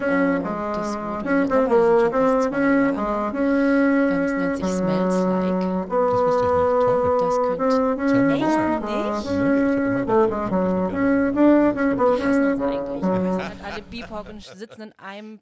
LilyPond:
\new Staff \with { instrumentName = "bassoon" } { \time 4/4 \tempo 4 = 143 cis'4 gis2 cis'8 c'8 | ais4 c'4 cis'4 gis4 | cis'2. fis4~ | fis2 b2~ |
b2 c'4 cis'4 | dis'4 gis4 cis'2 | a8 gis8 fis4 cis'4 d'4 | cis'8 b8 cis'4 cis4 fis4 | }